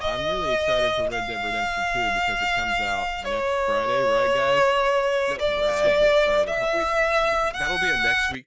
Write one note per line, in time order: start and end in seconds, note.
0.00 1.07 D#5
1.11 3.24 F5
3.24 5.38 C#5
5.39 6.46 D5
6.46 7.53 E5
7.53 8.33 F#5